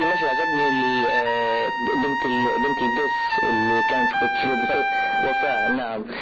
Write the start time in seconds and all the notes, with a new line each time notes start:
0.00 A5
1.24 A#5
3.30 A5
4.12 G5